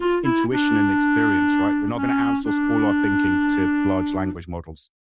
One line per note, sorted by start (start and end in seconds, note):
0.00 0.22 F4
0.22 0.46 E4
0.51 1.94 D4
1.94 2.42 C#4
2.42 4.35 D4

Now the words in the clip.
intuition and experience, right? We're not going to outsource all our thinking to large language models.